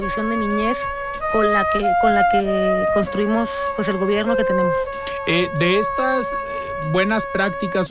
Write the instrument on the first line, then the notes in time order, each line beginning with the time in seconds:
flute
0.01 C#5
1.20 D#5
1.81 F5
2.44 D#5
3.05 C#5
4.25 C5
4.85 C#5